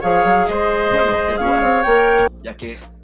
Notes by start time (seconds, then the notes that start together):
0.00 F3 G#4 C#5 F5
0.24 F#3
0.47 G#3 C5 D#5
1.37 C#4 C#5 F5
1.62 C4
1.82 A#3 A#4 G5